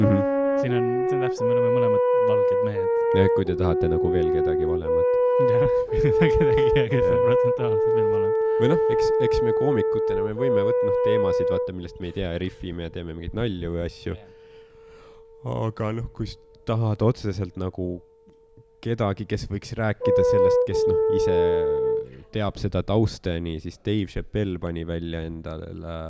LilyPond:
\new Staff \with { instrumentName = "horn" } { \time 4/4 \tempo 4 = 87 cis'4 fis'4 b'2 | ais'4 fis'2 b'4~ | b'8 a'4. b'4 a'4~ | a'2. b'4~ |
b'4 a'2.~ | a'1~ | a'1~ | a'4 b'4 a'2 | }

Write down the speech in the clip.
siin on, see on täpselt, me oleme mõlemad valged mehed. kui te tahate nagu veel kedagi valemat. jah, kedagi, kes Jah. on protsentuaalselt veel valem. või noh, eks, eks me koomikutena, me võime võtta noh, teemasid, vaata, millest me ei tea, rihvime ja teeme mingeid nalju või asju. aga noh, kui tahad otseselt nagu kedagi, kes võiks rääkida sellest, kes noh, ise teab seda tausta ja nii, siis Dave Chappelle pani välja endale